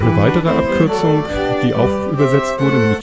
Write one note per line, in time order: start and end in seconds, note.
0.00 0.44 E3
0.00 0.23 E4
0.00 0.21 G4
0.00 0.43 B4
0.22 0.45 D4
0.22 0.41 F#4
0.41 0.67 A3
0.41 0.65 C4
0.41 0.84 E4
0.41 0.86 C5
0.65 0.85 G3
0.65 0.86 B3
0.85 1.28 F#3
0.85 1.28 A3
0.85 1.29 A4
0.85 2.15 D5
1.28 1.72 B3
1.28 1.71 D4
1.28 1.72 G4
1.72 2.15 G3
1.72 2.59 G4
1.72 2.15 B4
2.15 2.58 C4
2.15 3.01 C5
2.15 2.58 E5
2.58 3.01 A3
2.58 3.01 A4
2.58 3.01 F#5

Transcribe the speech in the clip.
eine weitere Abkürzung, die auch übersetzt wurde, nämlich